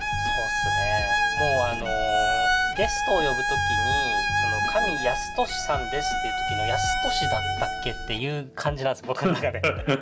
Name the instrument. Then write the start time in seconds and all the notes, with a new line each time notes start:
violin
0.00 G#5
1.85 F#5
2.75 G#5
5.48 F#5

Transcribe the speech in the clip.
そうっすねもうあのーゲストを呼ぶときにその神安俊さんですっていう時の安俊だったっけっていう感じなんです僕の中で